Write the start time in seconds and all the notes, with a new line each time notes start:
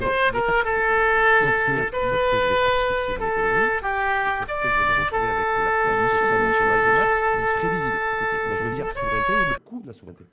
0.00 C5
0.33 A#4
0.64 A4
1.92 B4
3.19 A4
3.82 G4
4.48 D5
5.11 A4
8.95 C#5